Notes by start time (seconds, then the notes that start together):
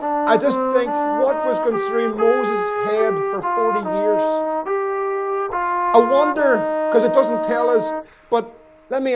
0.00 D4
0.43 C4
0.84 D4
1.28 D#4
1.71 G4
2.17 G#4
2.97 G4
3.42 F4
3.83 D#4
4.65 G4
5.51 F4
6.36 D#4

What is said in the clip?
I just think what was going through Moses' head for 40 years. I wonder, because it doesn't tell us, but let me